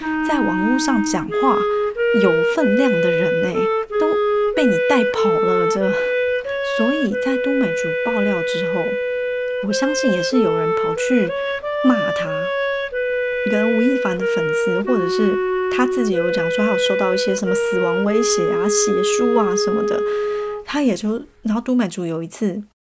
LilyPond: \new Staff \with { instrumentName = "clarinet" } { \time 4/4 \tempo 4 = 93 dis'2 gis'4 ais'4 | b'4. a'8 gis'4 b'4 | a'4 b'4 cis''4 b'4~ | b'2. c''4 |
a'4 b'8 cis''8 d''4 cis''4 | b'2 ais'4 fis'4~ | fis'4 b'2 ais'4 | gis'1 | }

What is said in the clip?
在网络上讲话有分量的人呢，都被你带跑了。这，所以在都美竹爆料之后，我相信也是有人跑去骂他，跟吴亦凡的粉丝，或者是。他自己有讲说，他有收到一些什么死亡威胁啊、血书啊什么的。他也就，然后都美竹有一次